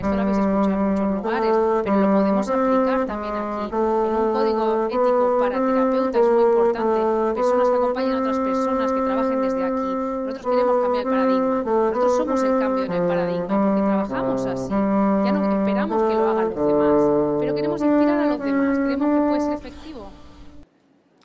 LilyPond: \new Staff \with { instrumentName = "bassoon" } { \time 4/4 \tempo 4 = 98 g2 a4 g4 | c'4 gis4 a2 | b4 c'4 ais4 a4 | b4 c'2.~ |
c'4 b4 c'4 a8 b8 | c'4 f4 g4 c4 | g2 a4 d4~ | d4 d'4 cis'4 d'4 | }